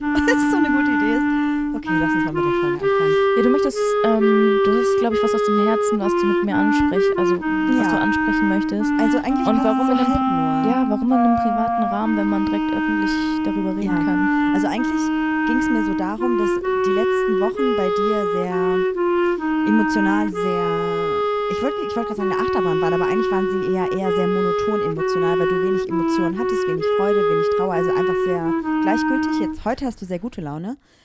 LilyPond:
\new Staff \with { instrumentName = "clarinet" } { \time 4/4 \tempo 4 = 65 d'2 dis'8 f'8 g'4 | gis'8 g'4 gis'4 f'8 d'8 g'16 f'16 | dis'4. d'8 c'2 | ais4 dis'2 d'4 |
dis'4. f'8 fis'4 gis'4 | fis'8 f'8 dis'4 gis'2 | fis'2 gis'4 fis'4 | e'8 fis'8 gis'4 fis'8. e'16 dis'4 | }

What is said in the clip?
Das ist so eine gute Idee ist. Okay, lass uns mal mit der Folge anfangen. Ja, du möchtest, ähm, du hast, glaube ich, was aus dem Herzen, was du mit mir ansprechst, also was Ja. du ansprechen möchtest. Also eigentlich Und passt warum es in so einem nur. Ja, warum in einem privaten Rahmen, wenn man direkt öffentlich darüber reden Ja. kann? Also eigentlich ging es mir so darum, dass die letzten Wochen bei dir sehr emotional, sehr, ich wollte ich wollte gerade sagen, eine Achterbahn waren, aber eigentlich waren sie eher eher sehr monoton emotional, weil du wenig Emotionen hattest, wenig Freude, wenig Trauer, also einfach sehr gleichgültig. Jetzt heute hast du sehr gute Laune.